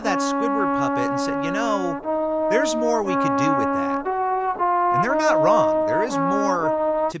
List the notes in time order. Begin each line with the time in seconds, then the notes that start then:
0.00 C#4
2.03 D#4
3.04 C#4
4.04 F#4
4.58 F4
5.07 D#4
6.08 C#4
6.61 D#4